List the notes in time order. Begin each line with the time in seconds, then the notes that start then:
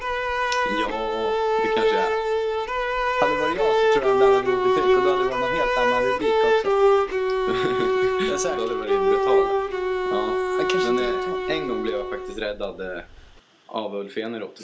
0.00 B4
0.90 A4
2.67 B4
3.57 A4
4.02 G4
4.45 F#4
5.31 B4
6.21 A4
6.64 G4
7.11 F#4
8.86 G4
9.71 F#4